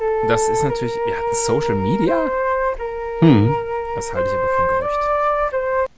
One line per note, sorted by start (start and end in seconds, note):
0.00 0.68 A4
0.68 2.06 A#4
2.06 2.75 C5
2.78 4.15 A#4
4.15 4.81 C5
4.81 5.50 D5
5.52 5.86 C5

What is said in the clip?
Das ist natürlich, wir hatten Social Media? Hm. Das halte ich aber für ein Gerücht.